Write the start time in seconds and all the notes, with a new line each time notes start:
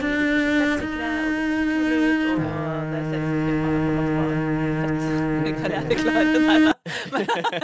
0.00 D4
0.80 D#4
2.37 D#3
5.95 D#4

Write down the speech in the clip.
de virker så selvsikre, og de ser så kule ut, og Ja. det ser ut som de ah, på en måte var født karriereklare. Nei da.